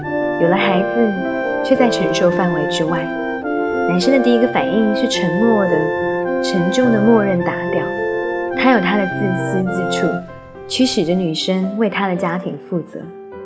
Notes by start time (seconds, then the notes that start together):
0.00 D4 F4 D5 A5
0.58 A#3 G5
1.14 C4 E4 C5
1.42 A#3 D4
1.71 A3 E4
1.98 G3
2.27 F3 F4 A5
2.83 C4 E4 G5
3.15 A#4
3.41 D4 F4 A4 F5
3.72 C4
3.99 A#3 D5 G5
4.54 C4 E4 C5
5.12 F3 F4 A5
5.42 G3
5.67 A3
5.98 F3
6.24 C4 G5
6.79 C3 E4
7.38 F3 F4 A5
7.66 G3
7.95 A3
8.22 A#3
8.49 C4 G5
9.07 C3 E4
9.36 A#4
9.64 F3 C4 A4 F5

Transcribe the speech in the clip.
有了孩子，却在承受范围之外。男生的第一个反应是沉默的。沉重的默认打掉，他有他的自私之处，驱使着女生为他的家庭负责，